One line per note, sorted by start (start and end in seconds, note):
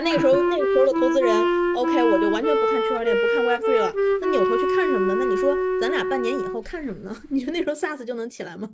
0.00 0.30 E4
0.30 0.58 F4
0.58 0.88 G4
0.90 1.18 E4
1.18 1.79 F4
1.79 2.39 E4
2.40 3.00 A4
3.01 3.60 A#4
3.60 3.91 A4
3.93 4.20 G4
4.20 6.62 F#4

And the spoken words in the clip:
那个时候，那个时候的投资人，OK，我就完全不看区块链，不看 Web3 了。那扭头去看什么呢？那你说咱俩半年以后看什么呢？你说那时候 SaaS 就能起来吗？